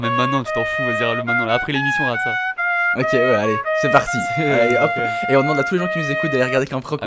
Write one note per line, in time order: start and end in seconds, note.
0.01 0.44 C#5
0.45 1.26 D#5
1.26 1.47 F5
1.48 1.69 F#5
1.73 2.12 G#5
2.12 2.55 F#5
2.56 2.99 F5
3.00 3.42 D#5
3.42 3.64 C#5
3.64 4.06 D#5
4.06 5.77 F5
5.77 6.62 D#5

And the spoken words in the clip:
Même maintenant, tu t'en fous, vas-y, le maintenant. Après l'émission, regarde ça. Ok, ouais, allez, c'est parti. Allez, hop. Ok. Et on demande à tous les gens qui nous écoutent d'aller regarder Camp Rock Ah,